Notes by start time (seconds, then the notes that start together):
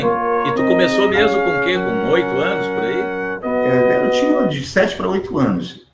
0.00 A#3 F4 A#4 C#5
0.55 C4 D#4 D#5
0.88 G#4
1.13 C#4 F5
1.71 F#3 A#4 F#5
3.41 B3 F#4 D#5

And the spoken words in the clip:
Sim. E tu começou mesmo com o quê? Com oito anos por aí? Eu, eu tinha de sete para oito anos.